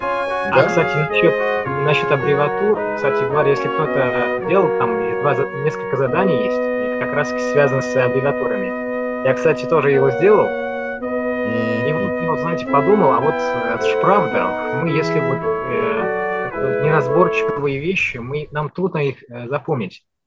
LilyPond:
<<
  \new Staff \with { instrumentName = "trumpet" } { \time 4/4 \tempo 4 = 109 gis''4 f''4 dis''4 cis''4~ | cis''4 b'4 cis''4 dis''4 | cis''2. dis''4~ | dis''1~ |
dis''2 fis''2 | dis''2. e''8 fis''8 | g''4 fis''2 e''4 | cis''4 d''4 b'4 cis''4 | }
  \new Staff \with { instrumentName = "horn" } { \time 4/4 cis''2 c''4 gis'4 | ais'4 gis'4 fis'2~ | fis'2 ais'4 b'4~ | b'1~ |
b'2 cis''2 | b'2. a'4 | b'4 c''4 b'8 a'8 gis'4 | a'2 b'4. a'8 | }
  \new Staff \with { instrumentName = "trombone" } { \time 4/4 f'8 fis'8 gis'4. fis'8 f'4 | fis'4 dis'8 e'8 dis'8 cis'4 b8 | ais2 fis'2~ | fis'1~ |
fis'1~ | fis'2. e'4~ | e'2 dis'4 e'4~ | e'4 fis'4 e'2 | }
  \new Staff \with { instrumentName = "tuba" } { \time 4/4 cis'4 f8 fis8 gis4 cis4 | fis4 gis4 ais4 b4 | fis2. b4~ | b1~ |
b2 ais2 | b2. c'4 | b4 a4 b4 e4 | a8 gis8 fis4 gis4 a4 | }
>>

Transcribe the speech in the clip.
А, да? А, кстати, насчет, и насчет аббревиатур, кстати говоря, если кто-то делал, там два, несколько заданий есть, и как раз связано с аббревиатурами. Я, кстати, тоже его сделал. И вот, вот, знаете, подумал, а вот это же правда, мы если вот э, неразборчивые вещи, мы, нам трудно их э, запомнить.